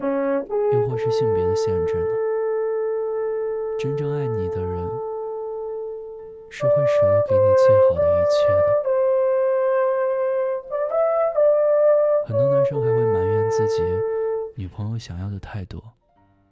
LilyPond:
\new Staff \with { instrumentName = "horn" } { \time 4/4 \tempo 4 = 132 cis'4 gis'4 a'2~ | a'1~ | a'1~ | a'2~ a'8 d''4. |
c''4. d''2 c''8~ | c''2.~ c''8 d''8 | e''4 d''2 cis''4 | a'1 | }